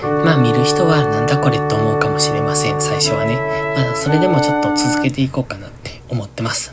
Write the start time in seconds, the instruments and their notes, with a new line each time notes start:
0.00 tuba D3, trombone F#4, horn A4, trumpet D5
3.03 tuba C#4, trombone E4, trumpet E5
4.05 tuba D4, trombone D4, trumpet F#5